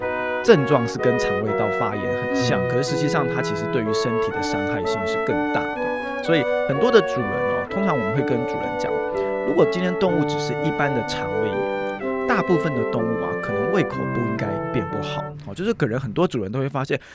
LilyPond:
<<
  \new Staff \with { instrumentName = "trumpet" } { \time 4/4 \tempo 4 = 125 b'4 cis''4 dis''4 e''4 | dis''2 b'2 | cis''4 fis''4 e''4 fis''4 | gis''4 fis''4 cis''4 d''4 |
e''4 fis''2 e''4~ | e''4 fis''2. | g''4 e''2 d''4~ | d''4 c''4 a'2 | }
  \new Staff \with { instrumentName = "horn" } { \time 4/4 fis'1~ | fis'2 gis'2 | a'1 | b'8 cis''8 d''4 cis''4 b'4 |
a'2 b'2 | a'2. b'4~ | b'4 g'4 a'2 | g'8 f'8 e'2 d'4 | }
  \new Staff \with { instrumentName = "trombone" } { \time 4/4 dis'4 cis'4 b4 ais4 | b2. e'4~ | e'4 d'4 a4 d'4~ | d'8 cis'8 b4 fis'2 |
e'4 d'2. | cis'4 d'2.~ | d'4 c'2. | b4 g4 e4 fis4 | }
  \new Staff \with { instrumentName = "tuba" } { \time 4/4 b4 ais4 gis4 fis4 | b4 b,4 e2 | a4 d'4 cis'4 d'4 | b2 ais4 b4 |
cis'4 d'8 cis'8 b8 a8 g4 | a4 d4 d'8 cis'8 b8 a8 | g4 c'8 b8 a8 g8 f4 | g4 c4 cis4 d4 | }
>>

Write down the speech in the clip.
症状是跟肠胃道发炎很像，可是实际上它其实对于身体的伤害性是更大的。所以很多的主人哦，通常我们会跟主人讲，如果今天动物只是一般的肠胃炎，大部分的动物啊，可能胃口不应该变不好，哦，就是可能很多主人都会发现，